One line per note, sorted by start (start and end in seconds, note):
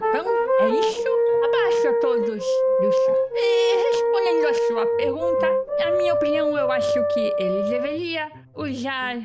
0.00 0.24 A4
0.25 0.46 A#4
0.46 0.69 C5
0.69 0.93 A4
0.95 2.37 A#4
2.37 3.30 C5
3.30 5.18 A#4
5.18 5.65 C5
5.67 8.02 D5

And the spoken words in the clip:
Então, é isso? Abaixo a todos, Lúcio. E respondendo a sua pergunta, na minha opinião, eu acho que ele deveria usar